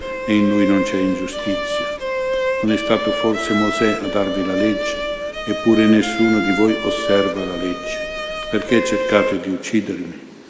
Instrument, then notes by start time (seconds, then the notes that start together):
violin
0.00 C5
1.31 D5
1.99 C5
2.67 D5
3.33 E5
4.03 D5
5.32 D#5
6.01 F5
6.67 D5
7.35 D#5
8.67 C5